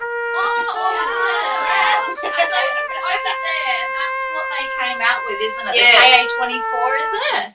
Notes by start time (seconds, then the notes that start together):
0.00 A#4
0.74 A4
1.06 A#4
1.43 C5
2.16 D5
2.88 C5
5.79 A#4
6.51 A4